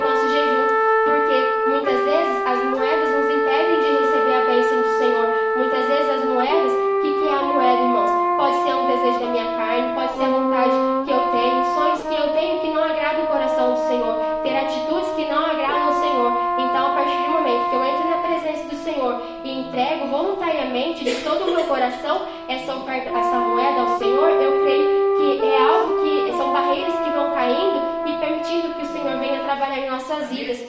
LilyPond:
\new Staff \with { instrumentName = "trombone" } { \time 4/4 \tempo 4 = 65 a'2 g'4 a'4~ | a'2. g'4 | f'2 e'4 c'4 | f'4 dis'2.~ |
dis'4 f'2. | e'1~ | e'4 f'4 g'4. a'8 | g'8 f'8 e'2. | }